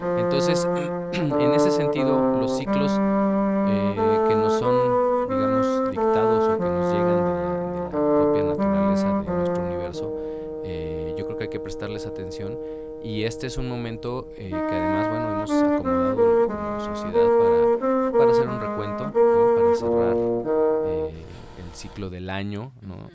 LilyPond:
\new Staff \with { instrumentName = "bassoon" } { \time 4/4 \tempo 4 = 91 f2 d4 c4 | g2 a4 b4 | c'4 a4 f2 | d4 g4 f4 dis4~ |
dis1~ | dis2 dis'4. d'8 | c'8 ais8 gis4 ais4 c'8 ais8 | gis4 ais4 ais,4 dis4 | }